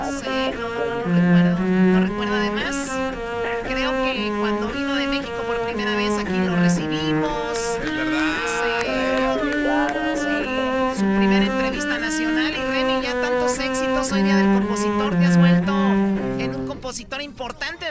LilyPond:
\new Staff \with { instrumentName = "cello" } { \time 4/4 \tempo 4 = 115 cis'8 c'8 ais4 f4 fis4 | gis4 cis'8 c'8 ais4 c'4 | gis4 cis'4 ais4 gis4 | fis8 f8 dis4 ais4 dis'4 |
ais4 c'4 d'4 dis'8 d'8 | c'4 g4 c'8 d'8 dis'4 | c'4 b4 c'4 g4 | gis4 f4 g4 c4 | }